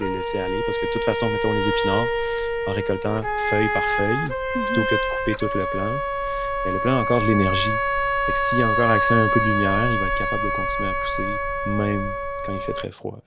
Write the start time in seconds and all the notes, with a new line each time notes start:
0.00 A#4
3.22 G#4
4.29 C5
5.39 C#5